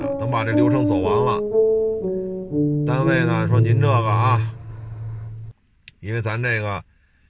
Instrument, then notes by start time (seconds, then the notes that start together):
tuba
0.00 C#4
0.51 D4
1.02 G#3
1.51 A3
2.01 F#3
2.50 D3
3.00 E3
3.50 A2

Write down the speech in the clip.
啊，等把这流程走完了，单位呢说您这个啊，因为咱这个